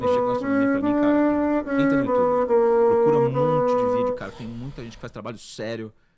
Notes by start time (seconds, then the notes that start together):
0.00 B3
0.40 C#4
0.81 D4
1.64 C#4
2.05 B3
2.47 A#3
3.32 B3